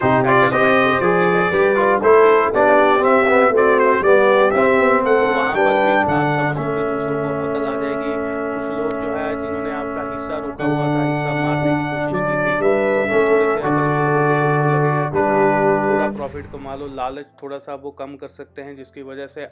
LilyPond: <<
  \new Staff \with { instrumentName = "trumpet" } { \time 4/4 \tempo 4 = 119 c''8 d''8 dis''4 d''2 | c''4 d''4 e''4 d''8 c''8 | d''4 e''4 fis''4 g''4 | fis''4 e''2.~ |
e''1~ | e''4 fis''2. | d''4 e''2 d''4~ | d''2 b'2 | }
  \new Staff \with { instrumentName = "horn" } { \time 4/4 g'4 c''2 b'4 | a'4 g'2 fis'4 | g'2 a'4 b'4 | a'1~ |
a'1~ | a'1~ | a'4 b'4 a'2~ | a'2 g'2 | }
  \new Staff \with { instrumentName = "trombone" } { \time 4/4 dis'8 f'8 g'4 gis'4 g'8 f'8 | e'4 d'4 c'8 b8 c'4 | b4 c'2 d'4~ | d'4 cis'2.~ |
cis'1~ | cis'4 d'2.~ | d'2 cis'4 fis'4~ | fis'2 d'2 | }
  \new Staff \with { instrumentName = "tuba" } { \time 4/4 c4 c'4 f4 g4 | a4 b4 c'4 a4 | g4 c'8 b8 a4 g4 | d4 a2.~ |
a1~ | a4 d2 d'4 | fis4 g4 a4 d4~ | d2 g2 | }
>>